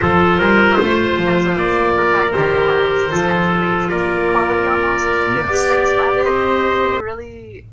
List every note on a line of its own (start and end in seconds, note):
0.00 0.38 F3
0.00 2.30 F4
0.00 0.38 A4
0.00 1.54 C5
0.38 0.77 G3
0.38 0.76 A#4
0.76 1.16 A3
0.76 1.93 C5
1.16 1.55 F3
1.55 2.33 A#3
1.55 2.31 D5
1.97 3.11 A#4
2.31 3.13 D#3
2.31 3.09 G4
2.31 3.87 C5
3.09 3.91 F3
3.09 5.43 F4
3.09 3.89 A4
3.89 5.47 A#3
3.89 5.46 A#4
3.89 6.23 D5
5.46 6.22 B3
5.46 7.00 G4
5.46 6.24 D5
6.22 7.00 C4
6.22 7.00 C5
6.22 7.00 D#5